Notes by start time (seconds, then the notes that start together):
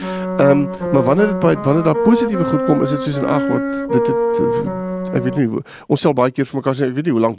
0.00 F#3
0.79 F3
1.16 F#3
1.52 G#3
1.92 A#3
2.31 C4
3.12 C#4
3.88 A#3
4.63 F#3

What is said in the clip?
Ehm um, maar wanneer dit by wanneer daar positiewe goed kom, is dit soos en ag wat dit het ek weet nie ons sal baie keer vir mekaar sê ek weet nie hoe lank